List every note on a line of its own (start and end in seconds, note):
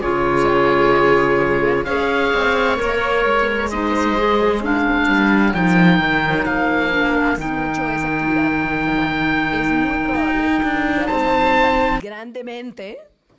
0.00 1.87 C#3
0.00 1.86 F4
0.00 1.85 G#4
0.00 1.84 C#5
1.84 2.32 C#4
1.84 2.76 G#4
1.84 3.70 C#5
1.84 2.76 F5
2.32 2.79 C4
2.76 3.25 A#3
2.76 3.68 A#4
2.76 3.70 C#5
3.25 5.07 G#3
3.70 4.17 D#4
3.70 4.63 C5
3.70 4.62 D#5
4.17 4.62 G#4
4.62 5.54 D4
4.62 11.08 A#4
4.62 5.54 F5
5.07 5.53 G3
5.53 5.99 F3
5.53 6.90 D#4
5.53 6.45 G5
5.99 6.45 D#3
6.45 7.37 A#3
6.45 7.37 F5
6.90 7.37 D4
7.37 10.14 D#3
7.37 12.00 D#4
7.37 11.06 G5
10.15 10.61 D#4
10.62 11.08 D4
11.06 12.00 C4
11.06 12.00 C5
11.06 11.98 A5